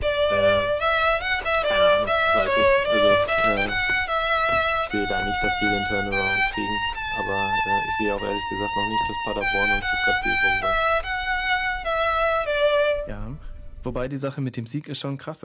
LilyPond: \new Staff \with { instrumentName = "violin" } { \time 4/4 \tempo 4 = 147 d''2 e''4 fis''8 e''8 | d''4 e''4 cis''4 d''4 | e''8. g''16 fis''4 e''2 | fis''2. g''4 |
ais''4 a''2. | ais''2. g''4 | fis''4 g''4 e''4 fis''4~ | fis''4 e''4. d''4. | }